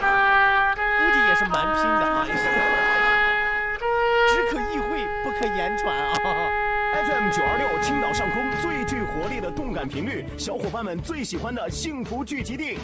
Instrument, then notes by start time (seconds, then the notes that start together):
oboe
0.00 G4
0.76 G#4
1.49 D#4
2.27 G#4
3.80 A#4
4.55 G#4